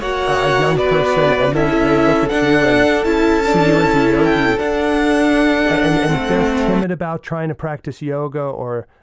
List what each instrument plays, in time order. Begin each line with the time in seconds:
0.00 cello A#3, viola F#4, violin C#5 F#5
0.76 cello B3, violin B4 D5
1.53 cello C#4, viola E4, violin A4 E5
2.28 viola D4, cello D4, violin F#5
3.04 cello C#4, viola E4, violin A5
3.45 viola D4
3.83 viola E4
4.23 violin G5
4.57 viola D4, cello D4, violin F#5
6.07 cello A3, viola C4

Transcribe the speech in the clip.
a, a young person, and they they look at you and see you as a yogi, Yeah. and and if they're timid about trying to practice yoga or